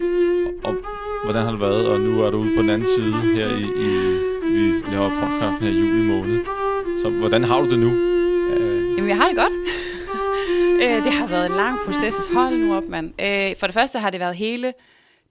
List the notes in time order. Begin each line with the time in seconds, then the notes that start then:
0.00 F4
0.62 F#4
0.83 G#4
1.61 F#4
2.42 E4
2.80 F#4
3.02 E4
3.12 D4
3.20 E4
3.42 B3
3.62 F#4
4.41 E4
4.85 D4
5.60 E4
6.24 F4
6.45 G4
6.84 F4
10.07 G4
10.46 F4
10.87 D4
11.28 D#4
11.47 G4
11.70 G#4
11.89 D4
12.09 G4
12.29 F4
12.48 E4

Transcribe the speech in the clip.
Og, og hvordan har det været? Og nu er du ude på den anden side her i, i vi laver podcasten her i juli måned. Så hvordan har du det nu? Uh... Jamen, jeg har det godt. Øh, det har været en lang proces. Hold nu op, mand. Øh, for det første har det været hele